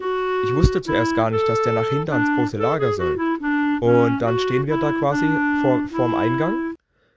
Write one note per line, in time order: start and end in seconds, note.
0.00 0.83 F#4
0.84 1.26 E4
1.29 2.07 A4
2.07 2.49 D4
2.57 2.77 A4
2.77 2.97 G#4
2.97 3.16 F#4
3.16 3.37 E4
3.39 3.81 D4
3.82 4.22 C#4
4.22 4.64 F#4
4.67 5.07 E4
5.07 5.90 D4
5.90 6.74 E4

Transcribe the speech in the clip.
ich wusste zuerst gar nicht, dass der nach hinten ans große Lager soll. Und dann stehen wir da quasi vor vorm Eingang.